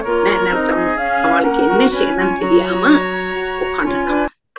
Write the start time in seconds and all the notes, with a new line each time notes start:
0.00 A#3 F4 A#4 C#5
0.49 C4 D#4 D#5
0.76 G#4
0.96 C#4 F5
1.41 A#3 A#4 F#5
1.65 F#4
1.90 C#4 B4 G#5
2.17 F4 C#5
2.38 F#3 F#4 A#5
3.35 F#4
3.83 C#4 F4 G#5
4.05 D4 B4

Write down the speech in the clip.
நான் என்ன அர்த்தம் அவளுக்கு என்ன செய்யணும் தெரியாம உட்காந்துருக்கான்